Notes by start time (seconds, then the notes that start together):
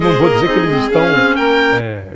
0.00 G#3 G#4 C5 D#5
0.20 A#3 A#4
0.45 C4 D#4 G#4
0.65 G#3 C4
0.90 C#4 F5
1.13 C4
1.35 A#3 A#4 G5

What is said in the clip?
não vou dizer que eles estão é,